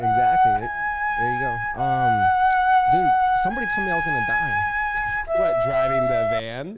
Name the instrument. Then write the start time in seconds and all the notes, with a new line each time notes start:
flute
0.00 F#5
0.60 G#5
1.76 F#5
3.49 G#5
5.26 E5